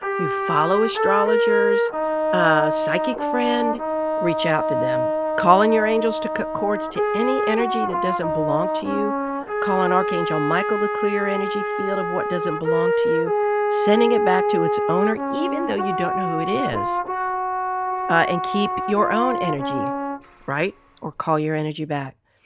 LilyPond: \new Staff \with { instrumentName = "trombone" } { \time 4/4 \tempo 4 = 95 g'4. a'8 ais'4 dis'4~ | dis'4 d'4 dis'2~ | dis'2. gis'4 | fis'8 f'8 dis'4 cis'4 gis'4~ |
gis'1 | ais'4 gis'2. | cis'4 fis'4. f'8 fis'4~ | fis'2 f'4 cis'4 | }